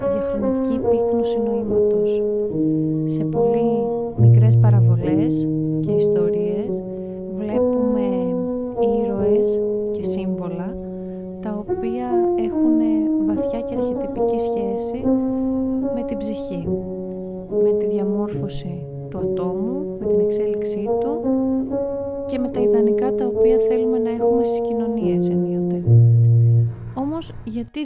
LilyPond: \new Staff \with { instrumentName = "tuba" } { \time 4/4 \tempo 4 = 72 cis'8 c'8 ais4 gis4 dis4 | ais4 ais,4 dis4 gis4 | fis4 b4. ais8 gis4 | fis2 fis'8 f'8 dis'4 |
cis'8 b16 cis'16 ais4 c'4 cis'4 | fis4 gis4 cis4 fis4 | gis4 ais8 c'8 cis'4 gis4 | a4 ais4 f4 ais,4 | }